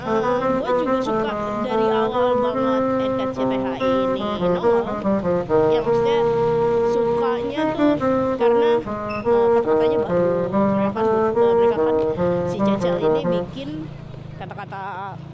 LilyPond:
\new Staff \with { instrumentName = "bassoon" } { \time 4/4 \tempo 4 = 143 a8 b8 c'8 b8 c'8 a8 gis4 | a4 b4 c'2 | c4 c'4 gis8 f8 ais8 gis8 | g8 f8 dis4 ais2~ |
ais2 dis'8 d'8 c'4 | ais4 gis4 ais4 dis4 | f4 g4 a4 ais4 | dis4 f4 g8 f8 dis8 f8 | }